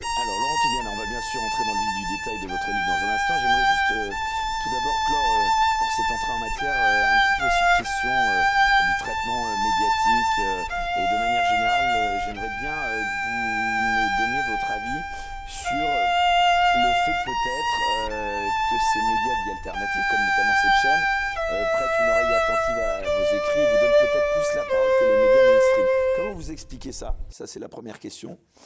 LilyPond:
\new Staff \with { instrumentName = "violin" } { \time 4/4 \tempo 4 = 73 ais''4 a''2 g''4~ | g''4 a''2. | g''4 f''8 g''4. a''4~ | a''4 f''2 g''4~ |
g''2. f''4~ | f''4 ais''4 a''2 | g''2 e''2 | d''2 c''2 | }